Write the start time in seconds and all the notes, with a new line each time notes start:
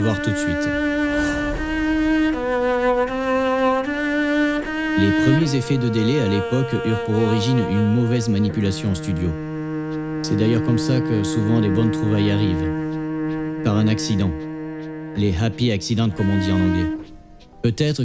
0.00 D4
1.57 D#4
2.33 B3
3.08 C4
3.85 D4
4.65 D#4
5.41 A#3
8.50 D#3
16.17 D#4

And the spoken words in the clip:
voir tout de suite. Les premiers effets de délai à l'époque eurent pour origine une mauvaise manipulation en studio. C'est d'ailleurs comme ça que souvent des bonnes trouvailles arrivent. Par un accident. Les happy accidents comme on dit en anglais. Peut-être